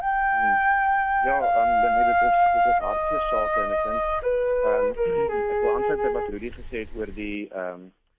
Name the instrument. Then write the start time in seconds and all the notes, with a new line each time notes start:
flute
0.00 G5
1.40 F5
2.79 D#5
4.22 B4
4.96 A#4
5.28 G#4